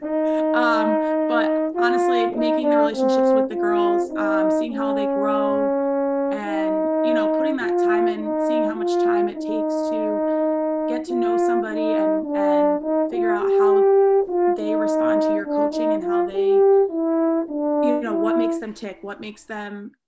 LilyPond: \new Staff \with { instrumentName = "horn" } { \time 4/4 \tempo 4 = 103 dis'2. f'4 | dis'8 d'8 c'4 f'4 dis'4 | cis'2. dis'4~ | dis'4 f'4 dis'4 f'4 |
dis'2. f'4 | dis'4 d'4 dis'8 f'8 g'4~ | g'8 f'8 dis'4. d'8 dis'8 f'8 | g'4 e'4 d'4 e'4 | }